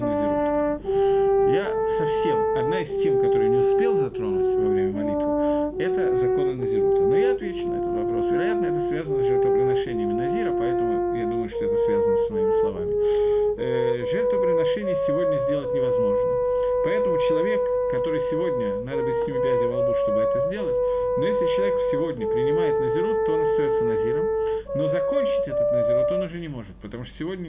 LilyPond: \new Staff \with { instrumentName = "horn" } { \time 4/4 \tempo 4 = 73 d'4 g'4 a'4. g'8~ | g'4 fis'4 d'4 fis'4 | g'4 f'2 g'4 | f'2 ais'4 a'8 gis'8~ |
gis'8 ais'8 b'4 cis''4 b'4~ | b'2. ais'8 b'8 | cis''4 b'2 a'4~ | a'2 cis''4 d''4 | }